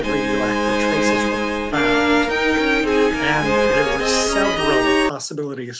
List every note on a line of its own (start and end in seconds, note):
0.00 1.72 G#3
0.00 1.70 D#4
0.00 1.72 C5
0.00 1.73 G#5
1.71 2.28 A#3
1.71 2.27 D4
1.71 2.85 A#4
1.71 2.29 F5
2.28 2.56 D#4
2.28 3.42 D#4
2.28 2.86 G5
2.58 2.83 C#4
2.83 3.12 C4
2.83 3.13 G#4
2.83 4.28 G#5
3.13 3.41 A#3
3.13 3.42 A#4
3.41 3.69 G#3
3.41 4.57 G#4
3.41 3.84 C5
3.72 3.99 A#3
3.84 3.98 C#5
3.98 4.27 C4
3.98 4.83 D#5
4.27 4.55 C#4
4.27 4.44 A#5
4.44 4.56 B5
4.56 5.09 D#4
4.56 5.09 G4
4.56 5.09 A#5
4.84 5.09 C#5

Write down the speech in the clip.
radioactive traces were found, and there were several possibilities